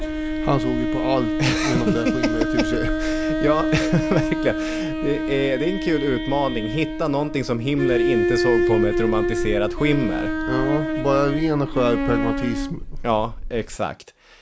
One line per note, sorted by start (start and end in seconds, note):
0.00 7.75 D#4
7.77 9.75 F4
9.75 11.72 D#4
11.72 12.72 C#4